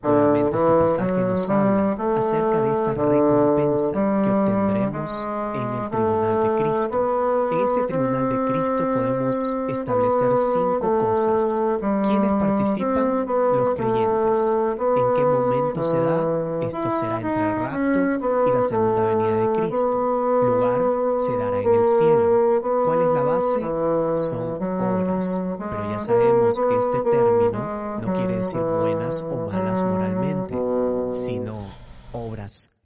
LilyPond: \new Staff \with { instrumentName = "bassoon" } { \time 4/4 \tempo 4 = 61 d8 e8 fis8 g8 a4 d4 | g4 gis4 a4 b4 | c'2 b4 a4 | g4 c'8 b8 a4 b4 |
e4 e'8 dis'8 cis'8 b8 a4 | b2 ais4 b4 | e4 fis4 gis8 ais8 b8 ais8 | gis8 fis8 e4 fis4 b,4 | }